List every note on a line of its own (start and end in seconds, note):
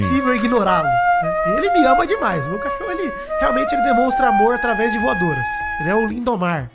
0.00 0.62 C#5
0.64 0.82 D#5
0.82 1.22 F5
1.22 1.63 D#5
1.63 2.04 F5
2.05 3.27 C#5
3.27 3.66 D#5
3.66 4.07 F5
4.09 4.49 G5
4.49 6.11 G#5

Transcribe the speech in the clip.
impossível ignorá-lo. né? E ele me ama demais. O meu cachorro, ele realmente ele demonstra amor através de voadoras. Ele é o Lindomar.